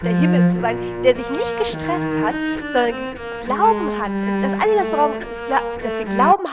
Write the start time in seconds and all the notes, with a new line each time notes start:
0.02 F3
0.58 A#2
1.15 A#3
1.73 D#3
2.31 D#4
2.60 D4
2.90 C4
3.16 A#3
3.47 G#3
4.04 G3
4.63 A3
5.22 A#3
5.80 A3
6.06 G3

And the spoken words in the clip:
der Himmel zu sein, der sich nicht gestresst hat, sondern Glauben hat. Das Einzige, was wir brauchen, ist, dass wir Glauben